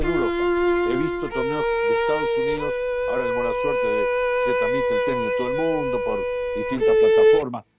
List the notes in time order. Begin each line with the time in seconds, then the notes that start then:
0.02 F4
1.30 A#4
2.57 B4
6.79 A4